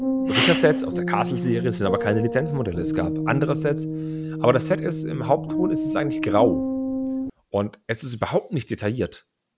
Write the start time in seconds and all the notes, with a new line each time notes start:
0.00 C4
0.90 F3
1.83 A#3
2.74 D#3
5.46 D#4
6.36 C4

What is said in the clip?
Ritter-Sets aus der Castle-Serie, es sind aber keine Lizenzmodelle. Es gab andere Sets. Aber das Set ist im Hauptton ist es eigentlich grau. Und es ist überhaupt nicht detailliert.